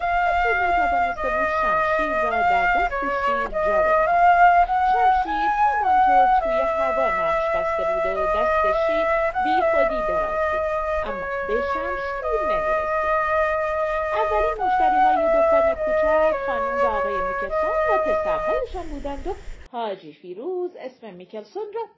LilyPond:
\new Staff \with { instrumentName = "flute" } { \time 4/4 \tempo 4 = 103 f''2 dis''2 | f''4 cis''4 dis''4 f''4 | fis''4 gis''4 fis''4 e''4~ | e''2 dis''4 e''4 |
fis''8 e''8 dis''2 cis''4~ | cis''4 dis''2.~ | dis''4 fis''4 e''4 dis''4 | cis''2 dis''2 | }